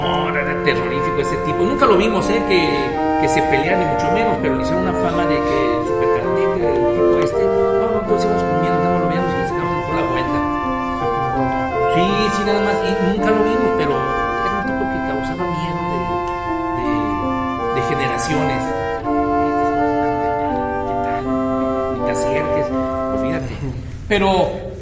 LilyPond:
<<
  \new Staff \with { instrumentName = "flute" } { \time 4/4 \tempo 4 = 82 c''2. gis''4 | g''4 f''4 dis''4 d''4 | c''4 d''4 e''4 f''4~ | f''8 g''8 a''2 g''4 |
f''8 g''4. f''4 g''4~ | g''4 a''2. | g''2 f''2 | g''8 f''8 e''4 d''4 e''4 | }
  \new Staff \with { instrumentName = "viola" } { \time 4/4 a'2. ais'4~ | ais'2~ ais'8 a'8 ais'4 | a'8 g'8 f'4 g'4 a'4~ | a'8 ais'8 c''4 d''4. c''8~ |
c''8 d''8 c''8 ais'8 a'4 d''4 | c''2. d''4~ | d''4 c''8 ais'8 a'2 | g'1 | }
  \new Staff \with { instrumentName = "trombone" } { \time 4/4 f'1 | dis'4 d'4 dis'4 f'4~ | f'8 dis'8 d'8 c'8 ais4 c'4~ | c'4 f'2~ f'8 e'8 |
f'4 e'4 f'2 | e'4 f'2.~ | f'4 e'4 f'4 d'4~ | d'4 c'4 d'4 c'4 | }
  \new Staff \with { instrumentName = "tuba" } { \time 4/4 f2 f'4 d'4 | dis'4 ais4 c'4 d'8 dis'8 | f'8 f8 ais8 a8 g4 f4~ | f4 f'8 e'8 d'8 c'8 ais8 c'8 |
a8 ais8 a4 d'8 c'8 ais4 | c'4 f4 f'8 e'8 d'8 c'8 | ais4 c'8 cis'8 d'2 | b4 c'4 b4 c'4 | }
>>